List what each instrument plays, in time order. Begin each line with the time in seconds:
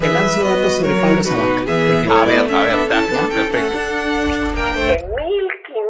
0.00 cello E3, viola G#4, violin B4 E5
0.42 cello B3, viola F#4, violin D#5
0.82 cello F#3, violin A#4 C#5
1.03 viola E4
1.24 cello B2, viola D#4, violin F#4 B4
1.64 cello E3, viola B3, violin G#4 E5
2.05 viola A3, cello A3, violin E4 C#5
2.25 viola B3, violin D5
2.48 viola C#4, violin A4 E5
2.67 cello B3, viola D4
2.87 cello C#4, viola E4, violin A5
3.10 cello B3, viola D4
3.30 cello C#4, viola E4, violin G5
3.49 cello A3, viola C#4, violin F#5
3.72 viola D4, cello D4
4.53 cello A#3, violin A#4 G5
4.74 cello A3, violin C5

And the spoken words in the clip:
Te lanzo datos sobre Pablo Sabac, por ejemplo. A ver, a ver, está. Perfecto. En